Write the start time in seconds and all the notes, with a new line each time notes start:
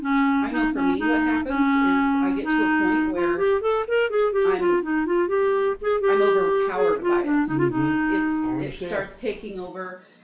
0.00 C#4
0.50 D#4
0.72 C#4
0.97 D#4
1.46 C#4
2.42 D#4
3.14 F4
3.37 G4
3.61 A4
3.87 A#4
4.10 G#4
4.32 G4
4.58 F4
4.82 D#4
5.06 F4
5.28 G4
5.81 G#4
6.00 G4
6.74 G#4
7.01 F4
7.23 D4
7.46 D#4
7.58 F4
7.70 D#4